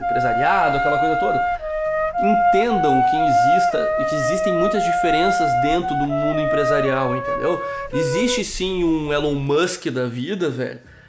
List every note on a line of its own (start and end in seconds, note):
0.00 1.58 F5
1.58 2.11 D#5
2.12 2.65 F5
2.66 3.18 F#5
3.18 3.70 F5
3.70 4.73 D#5
4.73 5.79 F5
5.80 6.06 F#5
6.08 6.33 E5
6.33 6.84 D#5
6.84 7.89 C#5
7.91 8.44 B4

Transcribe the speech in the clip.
empresariado, aquela coisa toda, entendam que exista que existem muitas diferenças dentro do mundo empresarial, entendeu? Existe sim um Elon Musk da vida, velho.